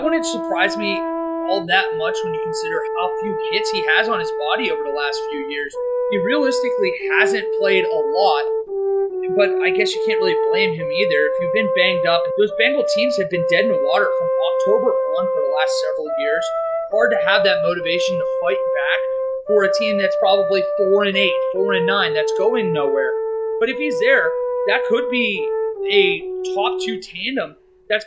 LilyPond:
\new Staff \with { instrumentName = "horn" } { \time 4/4 \tempo 4 = 71 e'2 a'2~ | a'2~ a'8. b'4~ b'16~ | b'16 g'8 a'4. g'8 fis'4 a'16~ | a'8. c''2 d''4 c''16~ |
c''2. e''4 | d''4 c''2 d''4~ | d''4 c''8 ais'8 a'2 | b'2 a'8 g'8 fis'4 | }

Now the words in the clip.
wouldn't surprise me all that much when you consider how few hits he has on his body over the last few years. He realistically hasn't played a lot, but I guess you can't really blame him either. If you've been banged up, those Bengal teams have been dead in the water from October on for the last several years. Hard to have that motivation to fight back for a team that's probably four and eight, four and nine, that's going nowhere. But if he's there, that could be a top two tandem that